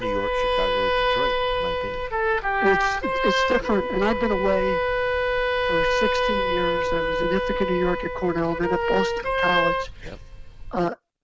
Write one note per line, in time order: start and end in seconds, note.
0.00 2.10 B4
2.10 2.41 A4
2.42 3.01 G4
3.01 3.62 C5
3.63 8.62 B4
8.62 9.23 A#4
9.24 9.84 C5